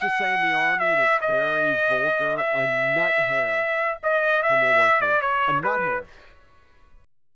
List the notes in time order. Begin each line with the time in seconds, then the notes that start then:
0.00 F#5
0.79 E5
1.21 D#5
2.37 E5
4.02 D#5
4.42 E5
5.01 D5
5.21 C#5
5.63 B4